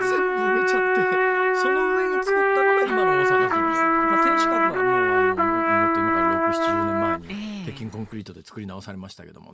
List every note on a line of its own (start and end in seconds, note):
0.00 2.26 F#4
2.26 2.87 G4
2.89 3.51 F#4
3.51 4.74 E4
4.74 5.35 F#4
5.38 7.21 E4